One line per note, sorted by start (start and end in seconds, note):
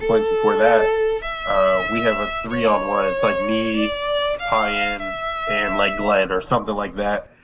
0.00 1.21 A4
1.21 2.46 E5
2.50 3.74 C#5
3.74 4.36 D5
4.39 4.99 F5
4.99 6.24 E5